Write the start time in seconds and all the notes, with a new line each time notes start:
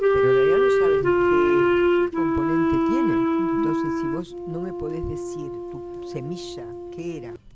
0.00 G4
1.03 F4
2.12 E4
4.22 F4